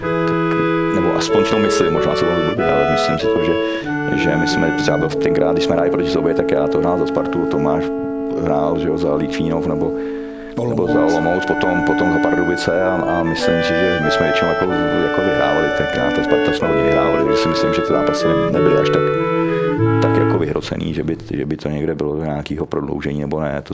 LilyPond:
<<
  \new Staff \with { instrumentName = "clarinet" } { \time 4/4 \tempo 4 = 94 b'2 cis''4 d''4 | e''4 cis''4 fis''2 | e''1~ | e''1~ |
e''4 fis''2.~ | fis''8 g''16 a''16 g''2 fis''4~ | fis''2 e''4 cis''4 | d''4 cis''8 b'4. a'4 | }
  \new Staff \with { instrumentName = "clarinet" } { \time 4/4 gis'2 a'2 | b'4 a'2.~ | a'1~ | a'1~ |
a'1~ | a'4 d''4 e''4 d''4~ | d''4. cis''8 b'4 a'4~ | a'8 gis'8 a'4. gis'8 e'4 | }
  \new Staff \with { instrumentName = "clarinet" } { \time 4/4 e'2. fis'4 | b4 e'4 d'2 | cis'1~ | cis'1~ |
cis'4 d'2. | e'4 b'4 a'2~ | a'4 d'4 e'2 | d'8 e'8 fis'4 e'8. d'16 cis'4 | }
  \new Staff \with { instrumentName = "tuba" } { \time 4/4 e2 a8 gis8 fis4 | gis4 a4 d8 e8 fis8 d8 | a1~ | a1~ |
a4 d'2. | cis'4 b4 cis'4 d'4~ | d'8 cis'8 b8 a8 gis4 a8 cis'8 | fis8 e8 d4 e4 a,4 | }
>>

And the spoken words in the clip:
tak, nebo aspoň si to myslím, možná se budu blbě, ale myslím si to, že, že my jsme, já byl tenkrát, když jsme hráli proti sobě, tak já to hrál za Spartu, Tomáš hrál že jo, za Litvínov nebo, Olomouc. nebo za Olomouc, potom, potom za Pardubice a, a, myslím si, že my jsme většinou jako, jako vyhrávali tenkrát, a Sparta jsme hodně vyhrávali, takže si myslím, že ty zápasy ne, nebyly až tak, tak jako vyhrocený, že by, že by to někde bylo nějakého prodloužení nebo ne, to